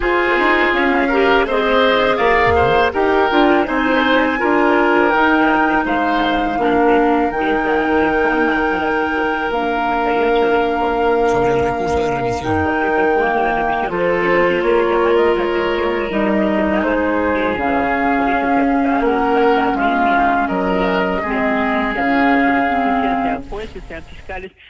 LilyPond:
<<
  \new Staff \with { instrumentName = "flute" } { \time 4/4 \tempo 4 = 82 c''4 f''4 dis''4 f''4 | g''4 gis''2 g''4 | f''2 g''2~ | g''4 f''2.~ |
f''4 g''2 c''4 | cis''8. dis''16 cis''4 dis''4 c''4 | f''2 fis''4 f''4 | dis''2 f''2 | }
  \new Staff \with { instrumentName = "oboe" } { \time 4/4 gis'4. ais'8 c''4 d''8 c''8 | ais'4 c''4 ais'2 | c''4 ais'2.~ | ais'1~ |
ais'2. a'4 | ais'2. gis'4~ | gis'2 ais'4 f'4 | ais'4 gis'2. | }
  \new Staff \with { instrumentName = "clarinet" } { \time 4/4 f'4. g'8 gis'2 | g'8 f'8 dis'4 f'4 dis'4~ | dis'4 d'4 dis'2~ | dis'4 d'2.~ |
d'4 dis'4 ais4 f'4~ | f'2 dis'2 | cis'1~ | cis'4 c'4 cis'4 c'4 | }
  \new Staff \with { instrumentName = "bassoon" } { \time 4/4 f'8 dis'8 cis'4 c'4 ais4 | dis'8 d'8 c'4 d'4 dis'4 | gis4 ais4 dis2~ | dis4 ais2.~ |
ais4 dis2 f4 | ais4 gis4 g4 gis4 | cis4 cis'4 ais4 gis4 | fis4 gis4 cis2 | }
>>